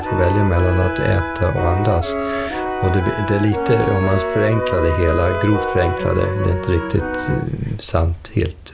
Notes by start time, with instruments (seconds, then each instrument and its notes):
0.00 bassoon D#4, clarinet F#4, oboe B4, flute A5
0.50 clarinet E4, bassoon E4, flute G#5
1.53 bassoon D#4, clarinet F#4, flute F#5
2.01 bassoon C#4, clarinet G#4, oboe C#5, flute E5
2.49 bassoon D#4, clarinet F#4, oboe B4, flute F#5
2.99 bassoon E4, clarinet E4, flute G#5
3.49 bassoon A#3, clarinet C#4, oboe C#5, flute F#5
4.01 clarinet F#4, flute E5
4.49 bassoon B3, oboe B4, flute D#5
4.97 bassoon G#3, clarinet G#4
5.22 flute E5
5.49 bassoon D#3, clarinet F#4, flute F#5
5.77 bassoon E3
5.96 bassoon F#3, flute C#5
6.48 oboe A#4
6.74 clarinet E4
6.94 bassoon B2, clarinet D#4, oboe F#4, flute B4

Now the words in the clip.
får välja mellan att äta och andas. Och det, det, är lite, om man förenklar det hela, grovt förenklar det, det är inte riktigt eh, sant helt